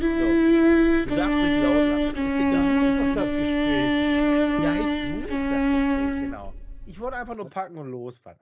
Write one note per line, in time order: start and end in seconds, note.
0.00 1.05 E4
1.09 2.14 D4
2.14 3.16 C#4
3.16 5.27 D4
5.29 6.34 C#4